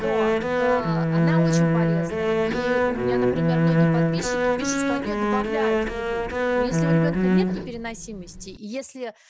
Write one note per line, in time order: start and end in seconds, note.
0.00 0.41 A3
0.41 0.83 B3
0.83 2.09 E3
2.09 2.51 A3
2.53 2.95 B3
2.96 3.34 B2
3.34 4.18 E3
4.22 4.59 B3
4.59 5.01 C#4
5.04 5.45 G#3
5.45 5.87 A3
5.88 6.30 A#3
6.30 6.71 B3
6.71 7.13 E3
7.13 7.55 F#3